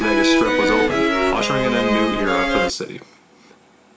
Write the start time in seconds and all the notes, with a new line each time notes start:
0.00 E4 B4 G#5
0.44 B3 D#4 F#5
0.69 A4
0.88 C#4 E4 G#4 E5
1.10 F#4 A#4
1.34 G#3 G#4 C5 D#5
2.25 C#4 C#5 F5
2.48 C5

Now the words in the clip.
Vegas Strip was open, ushering in a new era for the city.